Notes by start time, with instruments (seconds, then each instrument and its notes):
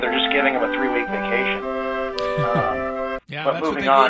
0.00 bassoon A3, clarinet C4, oboe A4, flute F5
0.52 bassoon B3, clarinet D4, oboe G4, flute G5
1.06 bassoon G3, clarinet G4, oboe B4
1.59 bassoon C4, oboe C5, flute E5
2.12 bassoon B3, oboe D5, flute D5
2.66 bassoon C4, flute E5
2.95 oboe C5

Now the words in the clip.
They're just giving him a three-week vacation. Um, Yeah, But that's what moving they on.